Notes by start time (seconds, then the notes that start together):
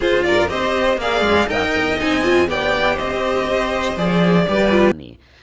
0.00 F4 G#4 C5
0.23 A#4 D5
0.48 C4 G4 C5 D#5
0.97 A#3 G#4 D5 F5
1.20 G#3
1.47 D#4 A#4 D#5 G5
1.98 C4 D#4 G#5
2.22 F4
2.48 B3 G4 D5 G5
2.95 C4 C5 D#5
3.96 F3 G#4 D5
4.47 G3 G4 B4
4.70 F4